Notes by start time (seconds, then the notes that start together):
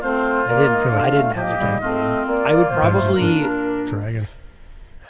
0.00 A3 C4 F4 C5
0.47 A#3 D5
0.71 D#5
0.89 D3 F5
1.12 A3
1.34 F3 A#3 G4 D#5
1.58 G3
1.80 A3 C4 F4
2.26 A#3 D5
2.51 A#3
2.69 F3 C5
2.93 A3
3.13 A#2 D4 A#4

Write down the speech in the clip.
I didn't. feel like I didn't have a very game name. I would probably. Dragons.